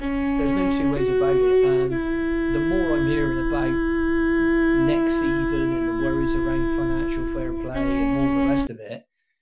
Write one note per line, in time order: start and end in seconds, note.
0.00 0.96 C#4
0.96 1.89 F#4
1.89 7.70 E4
7.74 8.67 C#4